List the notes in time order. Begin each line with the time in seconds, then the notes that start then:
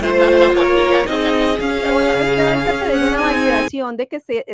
0.00 A3 F4 C5
0.51 A#3 A#4 C#5
1.05 C4 D#4 G#4 D#5
1.59 C#4 F5
2.13 C#3
2.67 C#4
2.93 F#5
3.17 C4 D#4 G#5